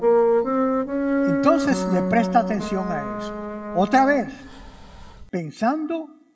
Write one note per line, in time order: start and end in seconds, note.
0.00 0.43 A#3
0.43 0.85 C4
0.85 1.69 C#4
1.69 2.54 F#3
2.58 4.29 G#3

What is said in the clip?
Entonces le presta atención a eso. Otra vez, pensando